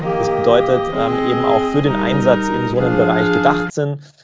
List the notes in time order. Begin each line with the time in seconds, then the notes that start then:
0.00 D#3 A#3 G4 D#5
0.91 G#3 C4 G#4
1.85 G3 D#4 A#4
2.75 F3 D4 G#4 F5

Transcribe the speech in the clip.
Das bedeutet ähm, eben auch für den Einsatz in so einem Bereich gedacht sind.